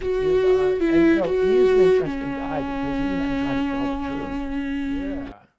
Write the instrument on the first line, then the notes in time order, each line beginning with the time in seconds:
viola
0.01 F#4
0.80 E4
1.25 F#4
2.04 C#4